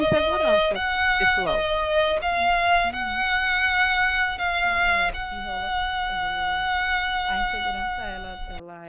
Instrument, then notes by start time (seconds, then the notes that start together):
violin
0.00 D#5
0.75 F#5
1.46 D#5
2.21 F5
2.92 F#5
4.38 F5
5.13 F#5